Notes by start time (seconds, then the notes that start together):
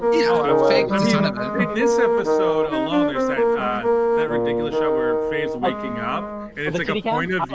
0.00 A#3
0.46 D#3
0.88 G3
1.35 G#3
1.78 A#3
2.24 D#3
2.70 D#4
2.90 D4
3.13 C4
3.35 A#3
3.58 G#3
3.82 A#3
4.26 A#2
4.70 D#3
5.61 G#3